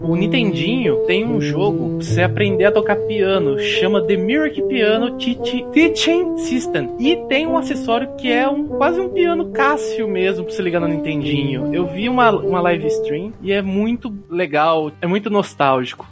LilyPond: \new Staff \with { instrumentName = "tuba" } { \time 4/4 \tempo 4 = 145 e2 a4 d4 | e4 a,4 a2 | gis4 a2 g4 | c'4 b4 a4 e'4 |
f'4 ais4 c'4 cis'4 | d'4 b4 g4 a4~ | a2 d'4 d4 | d'8 cis'8 b8 a8 g4 a4 | }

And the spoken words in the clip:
O Nintendinho tem um jogo pra você aprender a tocar piano, chama The Miracle Piano Teach- Teaching System. E tem um acessório que é um quase um piano Cássio mesmo pra você ligar no Nintendinho. Eu vi uma, uma live stream e é muito legal, é muito nostálgico.